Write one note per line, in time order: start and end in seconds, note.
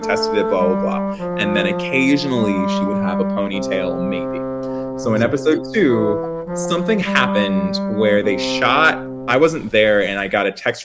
0.00 0.57 A3
0.57 1.16 G3
1.18 2.34 F3
2.34 3.50 G3
3.50 5.86 C3
5.86 6.45 E3
6.45 7.03 F3
7.03 8.19 G3
8.19 9.37 C3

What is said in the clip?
tested it blah blah blah and then occasionally she would have a ponytail maybe so in hmm. episode two something happened where they shot i wasn't there and i got a text